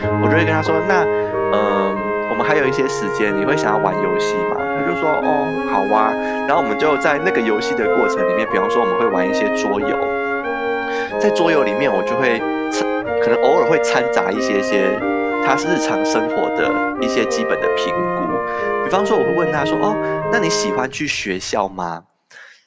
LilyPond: <<
  \new Staff \with { instrumentName = "trumpet" } { \time 4/4 \tempo 4 = 92 c''2 cis''4 c''4 | ais'2 c''4 f''4 | gis''2 f''4 fis''4 | f''8 dis''8 cis''4 dis''4 f''4 |
g''4 gis''2 g''4 | f''2 dis''4 f''4 | g''4 f''4 dis''2 | d''4 dis''4. cis''8 c''4 | }
  \new Staff \with { instrumentName = "horn" } { \time 4/4 dis'4 gis'4 ais'4 gis'4~ | gis'4 g'4 gis'2~ | gis'2. ais'4 | c''4 ais'4. gis'4. |
ais'4 c''2 ais'8 c''8 | d''2 c''4 ais'4~ | ais'2 c''2 | ais'2 gis'8 g'8 gis'4 | }
  \new Staff \with { instrumentName = "trombone" } { \time 4/4 gis4 dis'2. | f'4 dis'2 cis'4 | dis'8 cis'8 dis'4 cis'2 | c'4 f'4 dis'4 cis'4~ |
cis'4 dis'4. f'8 g'8 gis'8 | ais'2 g'8 gis'8 g'8 f'8 | dis'4. f'8 g'4 f'4~ | f'4 ais4 dis'2 | }
  \new Staff \with { instrumentName = "tuba" } { \time 4/4 gis,4 gis4 g4 gis4 | cis4 dis4 gis4 cis'4 | c'2 cis'4 ais4 | a4 ais4 c'4 cis'4 |
ais4 gis2 dis'4 | ais2 c'4 d'4 | dis'4. d'8 c'8 ais8 a8 f8 | ais8 gis8 g8 f8 dis4 gis4 | }
>>